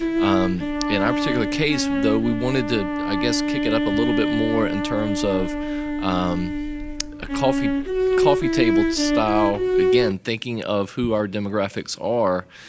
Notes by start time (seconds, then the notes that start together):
0.00 E4
0.59 D4
1.68 C#4
2.22 D4
7.28 C#4
7.86 F#4
8.41 E4
8.96 D4
9.25 E4
9.55 F#4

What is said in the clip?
Um, in our particular case, though, we wanted to, I guess, kick it up a little bit more in terms of um, a coffee coffee table style. Again, thinking of who our demographics are,